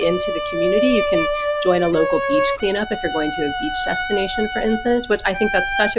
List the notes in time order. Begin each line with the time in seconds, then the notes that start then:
0.00 D5
1.94 C#5
2.59 F#5
5.32 G5